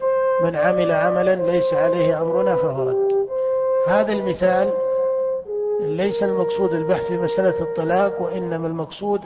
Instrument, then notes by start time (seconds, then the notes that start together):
horn
0.00 C5
0.54 D5
1.36 C5
2.18 B4
2.73 G4
3.27 C5
4.10 B4
4.39 C5
5.45 G#4
5.99 A#4